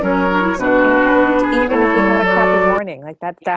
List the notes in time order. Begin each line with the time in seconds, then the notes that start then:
0.00 F#3 C#4 A#4 C#5
0.29 D4
0.41 E4
0.56 B2 D4 F#4 B4
1.12 B3
1.42 G#4
1.67 A3 E4 A4 C#5
1.95 G3
2.21 F#3 F#4 D5